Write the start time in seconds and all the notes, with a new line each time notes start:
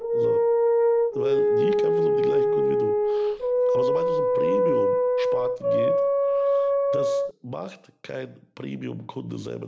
0.00 A#4
1.12 G#4
3.39 B4
5.60 C#5